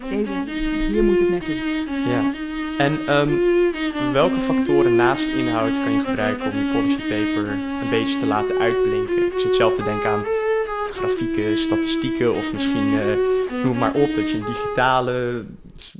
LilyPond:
\new Staff \with { instrumentName = "viola" } { \time 4/4 \tempo 4 = 129 c'8 cis'8 dis'4 f'4 dis'4 | cis'4 dis'2 f'4 | dis'8 d'8 c'4 f'4 dis'4 | cis'4 c'16 b8 c'16 cis'4 dis'4 |
cis'2 fis'4. f'8 | fis'4 gis'4 a'4 gis'8 fis'8 | e'2~ e'8 dis'8 cis'4 | fis'4 b8 cis'8 dis'4 gis'4 | }